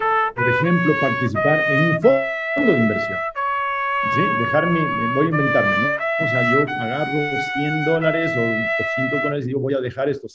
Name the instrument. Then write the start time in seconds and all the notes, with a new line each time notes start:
trumpet
0.00 A4
0.37 B4
0.64 C#5
1.34 D#5
2.02 E5
3.34 C#5
5.31 D5
5.98 E5
6.67 F#5
8.01 E5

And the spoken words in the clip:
por ejemplo, participar en un fondo de inversión. ¿Sí? Dejarme, voy a inventarme, ¿no? O sea, yo agarro 100 dólares o 200 dólares y digo, voy a dejar estos